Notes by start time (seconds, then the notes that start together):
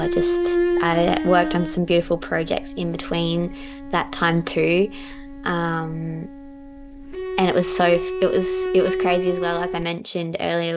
0.00 F4
0.89 D#4
1.76 C#4
7.13 F#4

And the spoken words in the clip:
I just I worked on some beautiful projects in between that time too. Um, and it was so it was it was crazy as well as I mentioned earlier